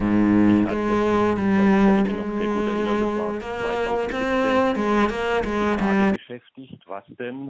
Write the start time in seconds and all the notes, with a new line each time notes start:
0.00 G#2
0.69 G#3
1.36 G3
2.07 G#3
3.41 A#3
4.12 C4
4.75 G#3
5.09 A#3
5.44 G#3
5.80 G3